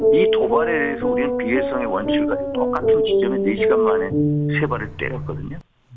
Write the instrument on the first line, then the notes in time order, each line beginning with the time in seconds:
tuba
0.00 A3
0.48 A#3
1.01 B3
1.53 C#4
2.05 D4
2.30 C#4
2.54 B3
2.83 A3
3.08 G3
3.57 A3
4.10 D3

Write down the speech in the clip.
이 도발에 대해서 우리는 비례성의 원칙을 가지고 똑같은 지점에 4시간 만에 세 발을 때렸거든요.